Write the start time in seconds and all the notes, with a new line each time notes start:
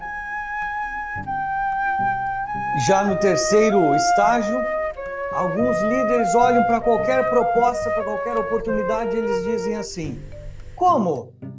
0.00 G#5
1.25 G5
2.46 G#5
3.07 D#5
3.69 F5
4.30 D#5
4.95 C#5
5.56 D#5
6.17 F5
6.81 D#5
7.39 F5
7.71 D#5
7.99 C#5
8.67 C5
8.97 A#4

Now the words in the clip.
Já no terceiro estágio, Alguns líderes olham para qualquer proposta, para qualquer oportunidade, eles dizem assim: como